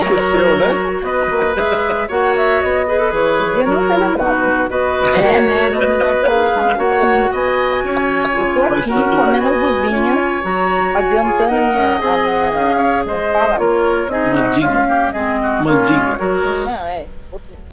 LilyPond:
<<
  \new Staff \with { instrumentName = "flute" } { \time 4/4 \tempo 4 = 115 cis''2 dis''4 e''4 | fis''8 e''8 dis''4 cis''2 | b'4 dis''4 cis''4 dis''4 | f''4 fis''4 gis''2~ |
gis''4 fis''4 gis''2 | ais''4 gis''4 fis''4 gis''8 fis''8 | f''4 dis''4 cis''4 dis''4 | f''4 dis''4 cis''2 | }
  \new Staff \with { instrumentName = "oboe" } { \time 4/4 ais'2 b'2 | cis''4. b'4. ais'4 | fis'4 b'4 cis''4 b'4~ | b'4 cis''4 dis''4 cis''4~ |
cis''8 b'8 ais'4 dis''4 cis''4~ | cis''2 dis''2~ | dis''8 cis''8 c''4 ais'4 gis'8 fis'8 | f'8 g'8 gis'8 fis'8 f'4 ais'4 | }
  \new Staff \with { instrumentName = "clarinet" } { \time 4/4 fis'2. gis'4 | fis'4. gis'16 a'16 gis'4 fis'8 e'8 | dis'4 fis'2. | gis'4 fis'2. |
f'4 fis'2 f'4 | fis'4. gis'8 ais'4 gis'4~ | gis'2 f'4 dis'4 | gis8 ais8 c'4 cis'4 fis'4 | }
  \new Staff \with { instrumentName = "bassoon" } { \time 4/4 fis2 b8 ais8 gis4 | ais4 b4 e4 fis4 | b,4 b4 ais4 b4 | ais8 gis8 ais4 b4 cis'4 |
cis4 cis'4 b4 cis'4 | fis4 fis'8 f'8 dis'8 cis'8 c'4 | cis'4 gis4 ais4 c'4 | cis'4 gis4 ais8 gis8 fis8 gis8 | }
>>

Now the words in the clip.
esqueceu, né? Podia não ter lembrado. É, né? Era melhor ter deixado assim. Eu tô aqui comendo aí. as uvinhas, adiantando a minha. A minha como fala? Mandinga. É Mandinga. Não, é. Outro,